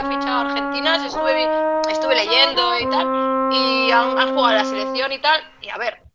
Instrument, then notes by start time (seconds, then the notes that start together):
trombone
0.00 C#4
1.14 D#4
2.25 E4
2.54 F4
2.80 C4